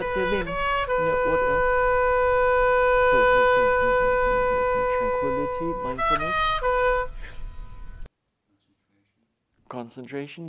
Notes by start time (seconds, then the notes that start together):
0.00 B4
0.45 C#5
0.87 B4
5.97 E5
6.18 D#5
6.62 B4